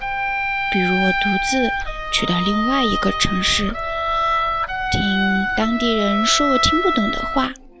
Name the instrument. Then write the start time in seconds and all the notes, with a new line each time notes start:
oboe
0.00 G5
1.85 D#5
3.73 E5
4.67 F#5
5.60 E5